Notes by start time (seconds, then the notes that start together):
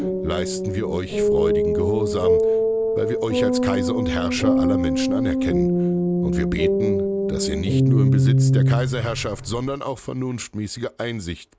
0.00 F#3
1.12 G#3
2.20 A3
3.29 B3
4.41 C4
5.48 F3
6.57 G3
7.68 C3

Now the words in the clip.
leisten wir euch freudigen Gehorsam, weil wir euch als Kaiser und Herrscher aller Menschen anerkennen. Und wir beten, dass ihr nicht nur im Besitz der Kaiserherrschaft, sondern auch vernunftmäßiger Einsicht